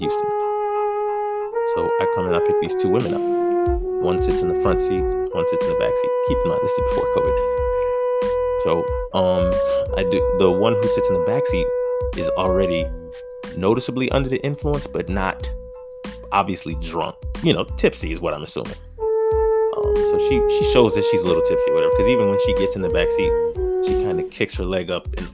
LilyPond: \new Staff \with { instrumentName = "horn" } { \time 4/4 \tempo 4 = 79 gis'2 ais'4 gis'8 fis'8 | f'4 fis'2 b'4~ | b'1 | cis''4 b'2. |
cis''4 b'2.~ | b'1~ | b'4 a'4 gis'4. ais'8 | b'2 ais'4 fis'4 | }